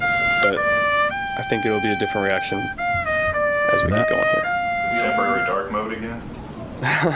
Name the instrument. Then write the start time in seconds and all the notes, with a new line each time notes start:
trumpet
0.00 F5
0.56 D5
1.10 G5
2.77 F5
3.05 D#5
3.33 D5
3.90 D#5
4.43 F5